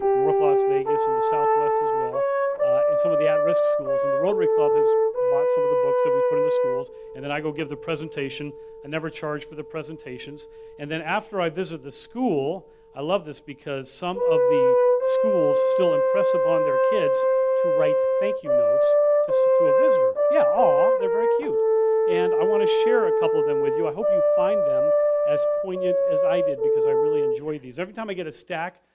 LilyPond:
\new Staff \with { instrumentName = "horn" } { \time 4/4 \tempo 4 = 70 g'4 a'4. cis''8 d''4~ | d''8 cis''8 a'4 b'2 | a'1~ | a'1~ |
a'8 b'4 c''2~ c''8~ | c''4. d''4 c''4 d''8 | c''8 ais'8 a'2. | d''2 cis''4 a'4 | }